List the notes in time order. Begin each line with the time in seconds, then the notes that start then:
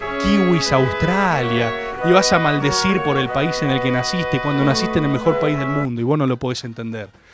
0.00 C#4 G#4 C#5 E5
0.64 G#3 B4
1.29 A#3 F#4 C#5
1.96 B3 B4 D#5
2.57 F#3 A#4 C#5
2.95 A#3 C#5
3.26 B3 B4 D#5
4.59 A3
5.19 G#3 B3 E5
5.55 C#4